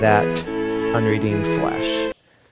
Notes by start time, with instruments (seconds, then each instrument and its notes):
0.00 cello E3, viola B3, violin G#4 B4
0.44 cello A2, viola C#4, violin E4 A4
1.27 cello E3, viola E4, violin G#4 B4
1.68 cello A3, violin A4 C5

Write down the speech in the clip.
that unredeemed flesh.